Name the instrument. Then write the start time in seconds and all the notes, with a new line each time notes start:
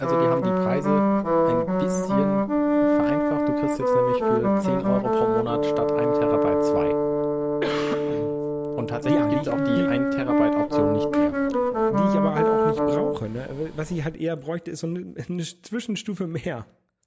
bassoon
0.02 E3
0.41 F#3
0.82 G3
1.23 E3
1.66 F#3
2.07 G3
2.47 D4
3.79 B3
4.19 A3
4.43 G3
4.62 F#3
4.82 G3
5.02 A3
5.45 D3
9.01 D4
9.46 C#4
10.26 D4
10.69 D3
11.10 D4
11.30 C#4
11.51 B3
11.73 A3
11.91 G3
12.33 A3
12.75 D3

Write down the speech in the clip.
Also die haben die Preise ein bisschen vereinfacht. Du kriegst jetzt nämlich für 10 Euro pro Monat statt einem Terabyte zwei. Und tatsächlich Ja, gibt es auch die, die- 1 Terabyte Option nicht mehr. Die ich aber halt auch nicht brauche. Ne? Was ich halt eher bräuchte, ist so eine, eine Zwischenstufe mehr.